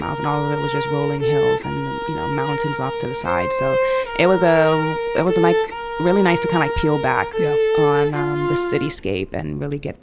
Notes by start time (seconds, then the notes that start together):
0.00 A#4
1.19 A4
1.63 A#4
3.25 C5
4.05 A#4
5.27 A4
5.70 A#4
7.32 A4
8.13 F4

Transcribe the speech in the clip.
miles, and all of it was just rolling hills and you know mountains off to the side. So it was a it was like really nice to kind of like peel back Yeah. on um, the cityscape and really get